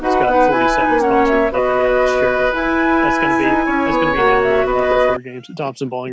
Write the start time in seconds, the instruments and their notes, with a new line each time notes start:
0.00 bassoon D#4, clarinet F#4, oboe B4, flute F#5
0.26 bassoon B3, clarinet D#4
0.50 bassoon E4, clarinet E4, flute G#5
0.76 clarinet D#4
0.88 bassoon A#3
0.99 clarinet C#4, oboe C#5, flute F#5
1.26 flute E5
1.51 bassoon B3, clarinet F#4, oboe B4, flute D#5
2.52 clarinet E4, bassoon E4, flute G#5
3.41 bassoon D#4
3.65 bassoon C#4, oboe C#5
3.90 bassoon B3
4.15 bassoon A#3, clarinet F#4, flute F#5
4.42 flute E5
4.64 bassoon B3, oboe B4
4.72 flute D#5